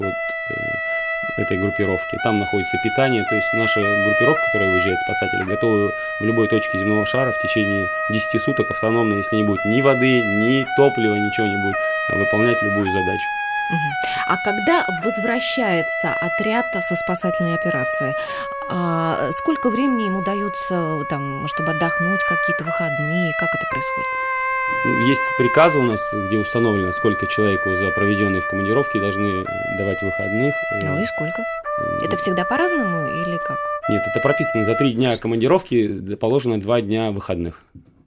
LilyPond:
\new Staff \with { instrumentName = "trumpet" } { \time 4/4 \tempo 4 = 55 e''2 fis''4 e''8 dis''8 | e''8 fis''8 dis''2.~ | dis''8. e''4 fis''4 dis''4 gis''16~ | gis''8. fis''4 e''2 dis''16~ |
dis''8. cis''2. d''16~ | d''8. e''4 c''2 d''16~ | d''2. e''4~ | e''4 d''2 e''4 | }